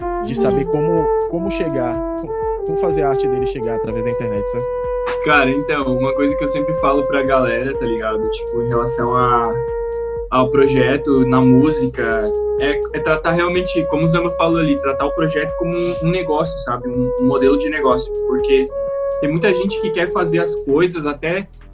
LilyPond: \new Staff \with { instrumentName = "horn" } { \time 4/4 \tempo 4 = 93 f'8 g'8 a'4 e'4. a'8 | g'4. a'8 b'2~ | b'4 c''2. | ais'8 a'8 ais'2. |
a'4 ais'4. gis'4. | ais'8 c''8 cis''2.~ | cis''2 b'4. a'8 | gis'4 cis''4 b'8 a'8 gis'4 | }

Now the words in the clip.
De Uhum. saber como, como chegar, como, como fazer a arte dele chegar através da internet, sabe? Cara, então, uma coisa que eu sempre falo pra galera, tá ligado? Tipo, em relação a, ao projeto, na música, é, é tratar realmente, como o Zamba falou ali, tratar o projeto como um, um negócio, sabe? Um, um modelo de negócio. Porque tem muita gente que quer fazer as coisas, até